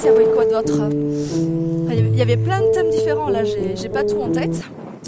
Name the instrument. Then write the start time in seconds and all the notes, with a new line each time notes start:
tuba
0.01 A3
0.64 D3
1.30 E3
1.95 A2
2.57 A3
3.26 G#3
3.59 F#3
3.90 G#3
4.25 E3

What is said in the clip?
Il y avait quoi d'autre? Il y avait plein de thèmes différents. Là, j'ai pas tout en tête.